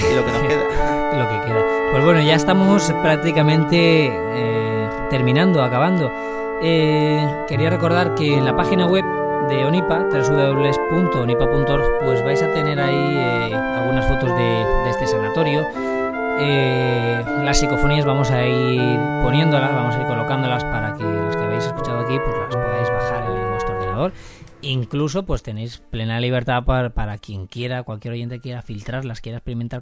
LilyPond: <<
  \new Staff \with { instrumentName = "trumpet" } { \time 4/4 \tempo 4 = 80 e''4 fis''4 e''4 fis''4~ | fis''4 e''2.~ | e''2. d''4~ | d''4 ais'4 c''4 d''4 |
e''4 f''4 g''4 a''4~ | a''4 e''8 f''8 g''4 f''4 | e''4 fis''2. | b'4 cis''4 d''4 cis''4 | }
  \new Staff \with { instrumentName = "horn" } { \time 4/4 a'1~ | a'1~ | a'2~ a'8 g'8 fis'4 | a'4 g'4 f'2 |
g'4 f'4 c''2~ | c''4 g'8 a'8 ais'4 a'4~ | a'1 | gis'4 ais'4 b'4 ais'4 | }
  \new Staff \with { instrumentName = "trombone" } { \time 4/4 cis'4 d'4 cis'4 d'4~ | d'4 cis'2.~ | cis'4 d'4 cis'4 a4 | d'4. dis'8 d'8 c'8 ais4~ |
ais4 c'8 d'8 e'4 f'4 | c'8 d'8 e'2~ e'8 d'8~ | d'8 cis'8 d'2. | e'2 fis'2 | }
  \new Staff \with { instrumentName = "tuba" } { \time 4/4 a4 d'4 a4 d8 e8 | fis8 d8 a2.~ | a2 a,4 d4 | fis4 g4 a4 ais4 |
g4 f4 c'4 f8 g8 | a8 ais8 c'4 cis'4 d'4 | a4 d2. | e4 cis4 b,4 fis4 | }
>>